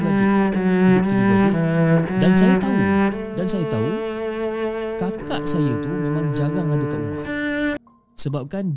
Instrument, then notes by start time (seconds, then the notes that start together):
cello
0.00 G3
0.54 F#3
1.03 G3
1.52 E3
2.09 F#3
2.61 G3
3.11 A3
5.21 D3
7.25 D4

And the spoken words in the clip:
beradik Hidup tiga beradik Dan saya tahu Dan saya tahu Kakak saya tu memang jarang ada kat rumah Sebabkan